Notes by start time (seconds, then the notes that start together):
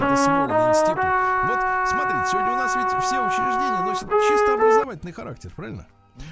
0.00 C#4
0.49 D#4
0.96 F#4
4.10 G#4
4.58 A4